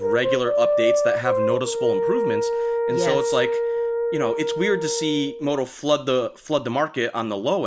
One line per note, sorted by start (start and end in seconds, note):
0.00 0.20 A#4
0.21 0.42 C5
0.43 1.23 D5
1.23 1.63 C5
1.63 5.69 A#4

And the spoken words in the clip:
regular updates that have noticeable improvements, and yes. so it's like you know, it's weird to see Moto flood the flood the market on the low